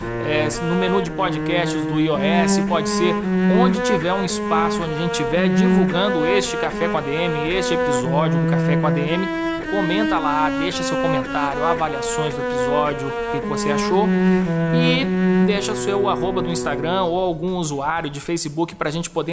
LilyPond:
\new Staff \with { instrumentName = "cello" } { \time 4/4 \tempo 4 = 112 ais,4 ais4 dis2 | g4 gis4 fis4 b8 ais8 | gis4 ais4 fis4 b4 | ais8 gis8 ais4 b4 e4~ |
e4 e'4 dis'4 cis'4 | c'4 cis'8 b8 ais4 b4 | ais4 gis4 fis4 e4 | fis4 b,2. | }